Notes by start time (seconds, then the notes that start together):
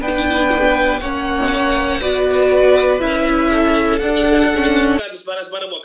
0.00 B3 D4 B4 G5
1.00 A#3 C#4 C#5 F#5
2.00 B3 F#4 B4 D5
2.99 C#4 E4 E5
3.51 A4
3.98 D4 F#5
4.55 C#4